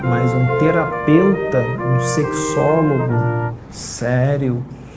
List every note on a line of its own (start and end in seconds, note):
0.00 0.45 F3
0.00 0.44 C4
0.00 0.45 A4
0.00 0.91 F5
0.45 0.88 A3
0.45 1.34 F4
0.45 0.87 C5
0.87 1.10 A#3
0.87 1.53 A#4
0.87 1.33 D5
1.11 1.34 A3
1.33 1.78 G3
1.33 1.76 D#4
1.33 1.77 D#5
1.55 1.77 A4
1.76 2.23 F3
1.76 2.21 F4
1.76 2.90 A#4
1.76 2.22 D5
2.22 2.67 D#3
2.22 2.66 G4
2.22 3.09 C5
2.66 3.09 F3
2.66 2.98 F4
2.91 3.12 A4
2.98 3.09 D#4
3.09 3.54 A#2
3.09 3.54 D4
3.09 3.56 F4
3.09 3.53 A#4